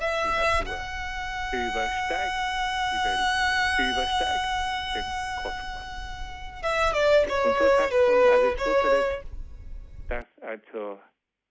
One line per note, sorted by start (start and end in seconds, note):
0.00 0.65 E5
0.65 6.62 F#5
6.62 6.93 E5
6.93 7.26 D5
7.28 7.90 C#5
7.90 8.55 B4
8.57 9.22 C#5